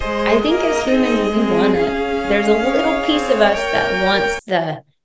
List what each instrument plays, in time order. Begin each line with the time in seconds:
0.00 cello G#3, viola G#4, violin C5 D#5
0.44 cello A#3, violin A#4
0.86 cello C4, viola D#4, violin G#4
1.31 cello G#3, viola C4
1.76 viola C#4, cello C#4, violin F5
2.63 viola G#4, violin C#5
3.09 cello C4
3.52 cello A#3, viola A#4, violin G5